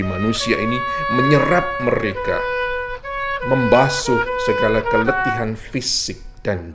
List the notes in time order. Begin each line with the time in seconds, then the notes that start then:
0.00 D#5
0.39 C#5
2.14 B4
3.03 C#5
3.40 B4
4.04 A#4
4.25 B4
4.84 A#4
5.04 F#4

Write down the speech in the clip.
manusia ini menyerap mereka, membasuh segala keletihan fisik dan